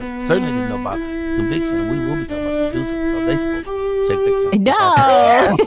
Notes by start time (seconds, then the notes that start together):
0.00 B3
0.92 E4
2.29 D4
2.72 E4
3.65 G4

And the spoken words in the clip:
I certainly didn't know about the conviction. And we will be talking about the producers because they to check that count. No.